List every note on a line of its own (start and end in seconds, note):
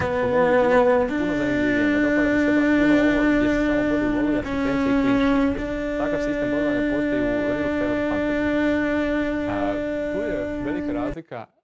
0.00 1.09 B3
1.09 4.42 D4
4.44 5.56 C#4
5.57 11.13 D4